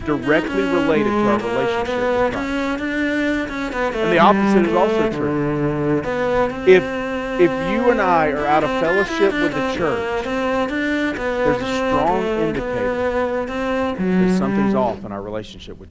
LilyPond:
\new Staff \with { instrumentName = "cello" } { \time 4/4 \tempo 4 = 129 e'8 dis'8 cis'4 gis4 ais4 | b4 cis'4 d'4. cis'8 | b8 a8 g4 a4 d4~ | d4 b4 c'2~ |
c'2 e'8 c'8 f'8 e'8 | d'8 c'8 ais4 c'4 d'4 | b4 c'4 a4 b4~ | b4 c'4 fis4 g4 | }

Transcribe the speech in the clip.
directly related to our relationship with Christ. And the opposite is also true. If, if you and I are out of fellowship with the church, there's a strong indicator that something's off in our relationship with